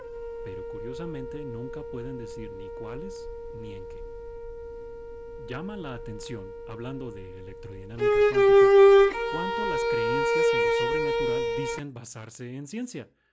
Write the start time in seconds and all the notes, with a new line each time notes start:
0.00 A#4
7.99 G#4
8.34 G4
9.12 A#4